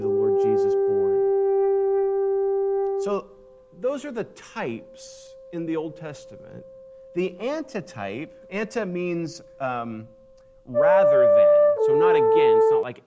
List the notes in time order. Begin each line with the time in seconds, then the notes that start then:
0.00 G4
3.19 C5
10.73 D5
11.77 A4